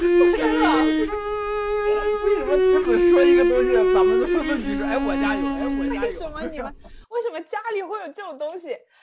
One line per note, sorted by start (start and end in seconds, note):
0.00 0.35 F4
0.36 1.07 D#4
1.07 2.46 G#4
2.46 2.82 F#4
2.85 3.54 F4
3.54 4.24 F#4
4.26 4.40 F4
4.40 4.58 D#4
4.63 6.04 C#4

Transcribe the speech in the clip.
我天哪，为什么女子说一个东西，咱们就纷纷举手？哎，我家有，哎，我家有。为什么你们为什么家里会有这种东西？